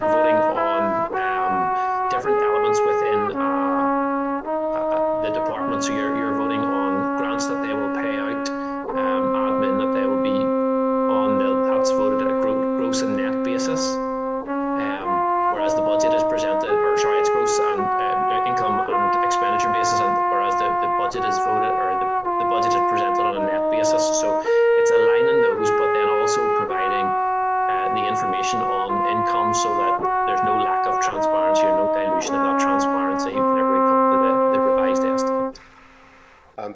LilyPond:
\new Staff \with { instrumentName = "trombone" } { \time 4/4 \tempo 4 = 54 dis'8 e'8 fis'4 gis'4 cis'4 | dis'4 cis'2. | c'1~ | c'4 cis'8 f'8 dis'4 gis'4 |
fis'4 f'2 fis'4 | f'4 dis'4 ais'4 gis'4 | fis'2 f'4 fis'4 | dis'4 cis'4 c'2 | }